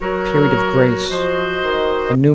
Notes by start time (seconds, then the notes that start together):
0.00 F#3 F#4 A#4 C#5
1.09 F3 C5 D#5
1.62 D#3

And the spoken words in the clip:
period of grace, a new